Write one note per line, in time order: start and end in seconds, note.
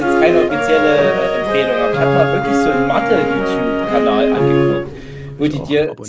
0.00 0.24 C#4
0.00 0.51 F4
0.00 0.48 G#4
0.00 0.25 F5
0.25 0.49 C4
0.25 0.48 D#5
0.48 0.72 A#3
0.48 1.46 A#4
0.48 1.45 C#5
0.48 0.96 F5
0.72 0.97 G#3
0.96 1.46 F#3
0.96 1.93 D#5
1.46 1.93 G#3
1.46 2.42 G#4
1.46 1.95 C5
1.93 2.41 C#3
1.93 2.40 C#5
1.93 3.38 F5
2.40 2.66 C#4
2.40 3.88 C#4
2.40 2.89 G#4
2.66 2.90 C4
2.90 3.14 A#3
2.90 3.87 A#4
3.16 3.36 G#3
3.36 3.85 F#3
3.36 4.35 D#5
3.86 4.35 G#3
3.86 4.36 C4
3.86 4.84 G#4
4.36 4.84 C#3
4.36 4.86 F4
4.36 4.86 C#5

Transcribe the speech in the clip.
jetzt keine offizielle äh, Empfehlung, aber ich habe mal wirklich so einen Mathe-YouTube-Kanal angeguckt, wo die dir abonniert.